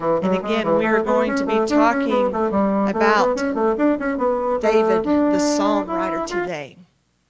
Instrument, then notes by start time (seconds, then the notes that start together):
bassoon
0.00 E3
0.21 F#3
0.42 G#3
0.63 E3
0.82 A3
1.05 B3
1.26 C#4
1.46 A3
1.69 D4
1.89 C#4
2.08 B3
2.32 A3
2.50 G3
2.93 A3
3.15 B3
3.35 C#4
3.54 A3
3.77 D4
3.99 C#4
4.17 B3
4.62 A3
5.03 D4
5.86 E4
6.29 F4